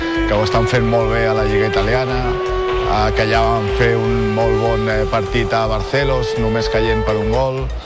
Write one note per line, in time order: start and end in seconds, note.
0.00 0.33 E4
0.36 0.73 F#4
0.74 2.22 G4
2.22 2.96 F#4
2.96 5.92 G4
5.93 7.39 A4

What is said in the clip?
que ho estan fent molt bé a la Lliga Italiana, eh, que ja vam fer un molt bon eh, partit a Barcelos, només caient per un gol,